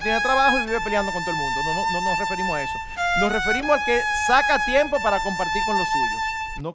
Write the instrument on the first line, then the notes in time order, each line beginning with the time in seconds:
violin
0.00 G#5
0.67 A5
2.96 F5
3.28 F#5
3.62 G#5
4.93 A5